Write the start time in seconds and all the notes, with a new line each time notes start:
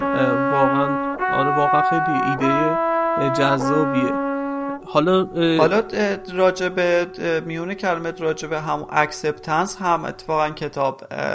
0.00 C#4
1.18 F#4
2.39 E4
3.61 C#4
4.80 F#4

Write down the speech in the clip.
واقعا آره واقعا خیلی ایده جذابیه. حالا حالا راجب میون کلامت راجب هم acceptance هم اتفاقا کتاب